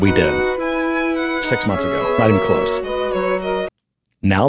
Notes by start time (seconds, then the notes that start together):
0.00 D#4 F#4 B4 F#5
0.57 E4 G#5
1.15 F#5
1.42 D#4
1.69 C#4 G#4 C#5 E5
1.98 B3
2.27 A#3 F#4
2.82 G#3 B4 D#5
3.11 F#3 C#5
3.41 A#4 D#5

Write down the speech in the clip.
we did six months ago. Not even close. Now